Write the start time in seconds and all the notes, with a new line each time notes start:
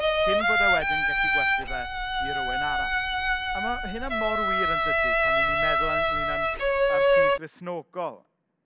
0.00 D#5
0.40 F5
0.80 G5
1.67 F#5
4.09 E5
6.59 C#5